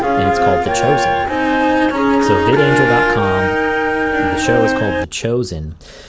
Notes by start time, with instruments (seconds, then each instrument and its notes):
0.00 double bass C#4, cello F4, clarinet G#4, flute F5
0.32 double bass C4
0.62 double bass A#3, clarinet C#5, flute G5
1.27 double bass C4, cello D#4, clarinet C5, flute G#5
1.90 double bass C#4, cello C#4, clarinet G#4, flute A#5
2.22 cello D#4
2.54 double bass D4, cello F4, clarinet A#4, flute G#5
3.16 cello D#4, double bass D#4, flute G5
4.12 double bass D4
4.41 double bass C4, clarinet C5
4.76 flute G#5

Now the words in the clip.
and it's called The Chosen. So vidangel.com, the show is called The Chosen,